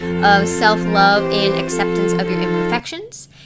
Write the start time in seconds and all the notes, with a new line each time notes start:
0.00 F2 C4 F4 A4
0.57 F3
0.83 A#4
1.12 E3 G4 C5
1.66 F3 F4 A4
2.21 D#4 F4 A4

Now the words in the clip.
of self love and acceptance of your imperfections,